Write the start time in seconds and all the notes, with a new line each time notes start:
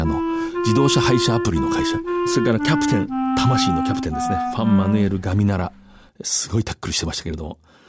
0.00 E4
0.51 F4
1.51 E4
2.02 F4
2.55 D4
3.06 C4
4.07 B3
4.56 G3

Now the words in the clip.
あの、自動車配車アプリの会社。それからキャプテン、魂のキャプテンですね。ファン・マヌエル・ガミナラ。すごいタックルしてましたけれども。